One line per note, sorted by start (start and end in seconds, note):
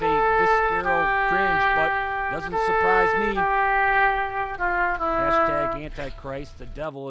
0.00 0.83 A4
0.83 2.50 G4
2.52 3.35 A4
3.35 4.58 G4
4.58 4.98 F4
4.98 5.81 E4